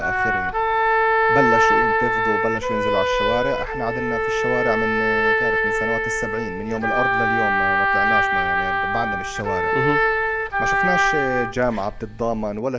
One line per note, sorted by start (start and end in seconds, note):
0.00 0.52 F#4
0.52 2.61 A4
2.61 3.66 B4
3.67 6.81 A4
6.81 9.44 G4
9.44 10.49 A4
10.51 11.56 G4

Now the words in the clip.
آخره بلشوا ينتفضوا بلشوا ينزلوا على الشوارع إحنا عدنا في الشوارع من تعرف من سنوات السبعين من يوم الأرض لليوم ما طلعناش ما يعني بعدنا بالشوارع م. ما شفناش جامعة بتتضامن ولا